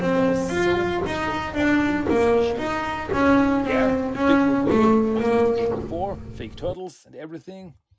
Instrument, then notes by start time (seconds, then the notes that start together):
double bass
0.00 C4
0.49 F4
1.06 D#4
1.54 D4
2.09 A#3
2.57 D#4
3.13 C#4
3.65 C4
4.15 C#4
4.70 A3
5.19 A#3